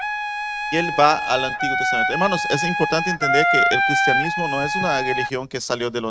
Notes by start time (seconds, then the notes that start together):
0.00 G#5
1.59 F#5
2.11 G#5
3.20 F5
3.71 G5
4.23 G#5